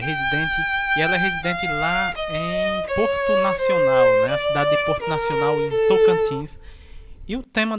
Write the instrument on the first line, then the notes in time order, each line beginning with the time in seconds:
violin
0.00 G5
1.43 F5
2.15 D#5
2.88 C#5
3.58 C5
4.28 D5
5.00 A#4
5.69 A4